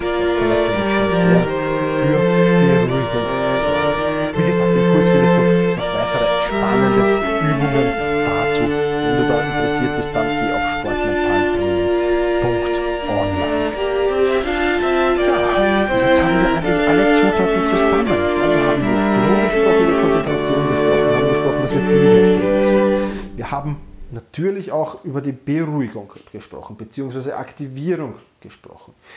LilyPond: <<
  \new Staff \with { instrumentName = "violin" } { \time 4/4 \tempo 4 = 83 d''2 c''2 | d''2 c''2 | d''4 e''4. f''4. | fis''2 f''4 a''4 |
ais''1 | a''4 g''2 f''4 | e''4 d''4 e''2 | d''2 a'4 b'4 | }
  \new Staff \with { instrumentName = "violin" } { \time 4/4 ais'2. a'4 | ais'2 a'2 | ais'2 a'2~ | a'2. d''4~ |
d''2.~ d''8. e''16 | f''8 e''8 d''4 c''8 ais'8 a'4~ | a'8 g'8 f'4 ais'4 a'8 g'8 | fis'2 a'4 g'4 | }
  \new Staff \with { instrumentName = "viola" } { \time 4/4 f'4 g'2 f'4~ | f'1~ | f'4 g'4 cis'4 d'4~ | d'2. f'4~ |
f'2 d'4 g'4 | f'2 e'4 d'4 | cis'4 d'2 cis'4 | a2 d'2 | }
  \new Staff \with { instrumentName = "cello" } { \time 4/4 ais8 a8 g8 f8 dis4 f4 | ais,8 c8 d8 dis8 f2 | ais4 g4 a4 d4~ | d2. d'4 |
ais2~ ais8 a8 ais8 c'8 | d'8 c'8 ais8 g8 c'4 d'4 | a4 ais8 a8 g4 a4 | d2 fis4 g4 | }
>>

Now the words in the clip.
Das kann natürlich schon sehr für Beruhigung sorgen. Wie gesagt, im Kurs findest du noch weitere spannende Übungen dazu. Wenn du da interessiert bist, dann geh auf sportmentaltraining.online. Ja, jetzt haben wir eigentlich alle Zutaten zusammen. Ja, wir haben über Flow gesprochen, über Konzentration gesprochen, haben gesprochen, dass wir die herstellen müssen. Wir haben natürlich auch über die Beruhigung gesprochen, beziehungsweise Aktivierung gesprochen.